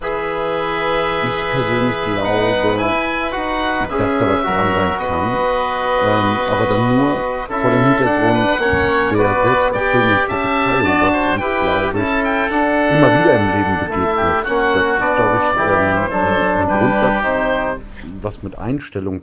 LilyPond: <<
  \new Staff \with { instrumentName = "oboe" } { \time 4/4 \tempo 4 = 108 e''1 | fis''4 gis''4 fis''4 e''4~ | e''4 dis''2.~ | dis''4. e''4 fis''4.~ |
fis''8 d''4 g''4 a''4.~ | a''8 g''4 a''8 g''8 fis''4.~ | fis''4 e''4 fis''4 d''4~ | d''8. c''4~ c''16 b'4 c''4 | }
  \new Staff \with { instrumentName = "oboe" } { \time 4/4 b'1~ | b'1 | ais'4 b'2.~ | b'4. a'4. b'8 cis''8~ |
cis''8 b'4 d''4 e''4 d''8 | c''8 b'4 a'2~ a'8~ | a'4. g'8 fis'2 | g'4 a'4 g'2 | }
  \new Staff \with { instrumentName = "trombone" } { \time 4/4 gis'1 | dis'4 e'4 fis'4 gis'4 | fis'1~ | fis'4. e'4 d'4 cis'8~ |
cis'8 fis'4 g'2 fis'8~ | fis'8 g'4 e'4 d'4.~ | d'4 e'4 cis'4 d'4 | e'4 d'2 dis'4 | }
  \new Staff \with { instrumentName = "bassoon" } { \time 4/4 e1 | b4 e'4 dis'4 cis'4 | fis4 b2.~ | b4. cis'4 d'4 ais8~ |
ais8 b2 cis'4 d'8~ | d'8 e'4 cis'4 d'4.~ | d'4 a4 ais4 b4 | e4 fis4 g4 c4 | }
>>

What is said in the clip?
Ich persönlich glaube, dass da was dran sein kann, ähm, aber dann nur vor dem Hintergrund der selbsterfüllenden Prophezeiung, was uns, glaube ich, immer wieder im Leben begegnet. Das ist, glaube ich, ähm, ein, ein Grundsatz, was mit Einstellung